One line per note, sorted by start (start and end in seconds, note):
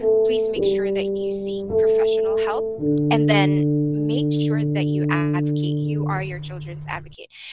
0.00 0.56 A3
0.58 1.69 G3
1.69 2.78 A3
2.78 6.12 D3